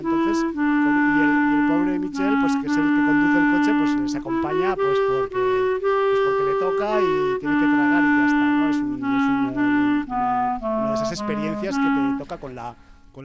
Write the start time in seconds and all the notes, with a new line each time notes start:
0.00 E4
0.53 D4
2.12 C#4
2.63 D4
4.24 E4
4.46 F#4
4.75 G4
5.30 F#4
5.80 G4
6.87 F#4
7.41 D4
8.98 C#4
9.52 D4
10.06 B3
10.59 A3
11.13 G#3
11.67 C#4